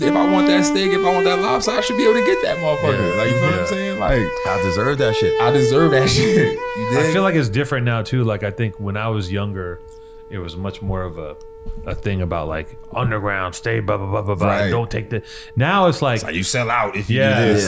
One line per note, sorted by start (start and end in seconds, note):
0.01 0.80 D4
0.80 1.62 G4
1.64 2.46 B4
2.46 4.10 C5
4.11 4.93 B4
4.97 5.75 A4
5.75 6.15 G4
6.15 6.56 A4
6.56 7.38 B4
7.38 16.83 A4